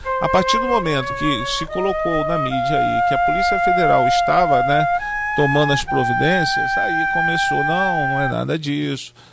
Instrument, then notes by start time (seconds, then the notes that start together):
flute
0.04 C5
0.83 C#5
1.67 D#5
2.50 F5
4.98 G#5
5.86 G5